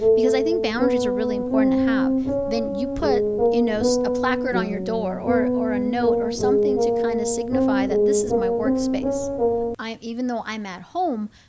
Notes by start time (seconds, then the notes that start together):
0.00 A3
0.77 B3
1.50 C4
2.26 C#4
3.02 G#3
3.38 A#3
3.80 B3
4.51 F#3
5.25 B3
6.00 A#3
6.39 G#3
6.76 A#3
7.52 C4
7.88 G#3
8.29 A#3
8.63 C4
9.02 C#4
9.38 A#3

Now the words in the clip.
because I think boundaries are really important to have, then you put you know a placard on your door or or a note or something to kind of signify that this is my workspace. I even though I'm at home,